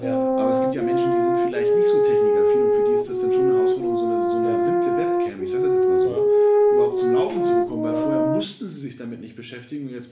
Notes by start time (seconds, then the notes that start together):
0.00 C4
0.76 F4
1.51 G#4
3.06 F#4
3.79 F4
5.38 F#4
6.12 G#4
6.89 F#4
7.29 F4
7.68 D#4